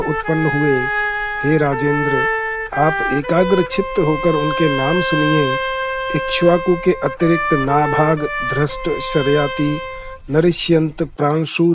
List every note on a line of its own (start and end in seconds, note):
0.00 0.23 A4
0.23 1.70 G#4
1.70 2.70 A4
2.71 3.21 G4
3.23 3.69 B4
3.69 7.17 C5
7.19 7.67 D5
7.67 8.16 A4
8.16 8.65 D5
8.68 10.17 C5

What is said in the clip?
उत्पन्न हुए। हे राजेंद्र, आप एकाग्र चित्त होकर उनके नाम सुनिए। इक्ष्वाकु के अतिरिक्त नाभाग, धृष्ट, शर्याति, नरिष्यंत, प्रांशु,